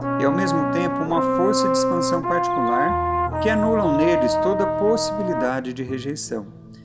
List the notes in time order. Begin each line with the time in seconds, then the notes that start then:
0.00 C#4
1.13 C4
2.22 F4
3.31 D#4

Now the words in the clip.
e, ao mesmo tempo, uma força de expansão particular que anulam neles toda possibilidade de rejeição